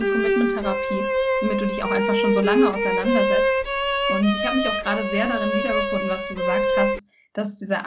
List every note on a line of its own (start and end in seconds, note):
0.00 0.61 G4
0.62 1.83 C5
1.83 2.42 A#4
2.42 2.73 G#4
2.74 3.03 A#4
3.03 3.64 C5
3.64 4.22 C#5
4.22 4.83 D#5
4.84 6.35 C#5
6.36 6.97 C5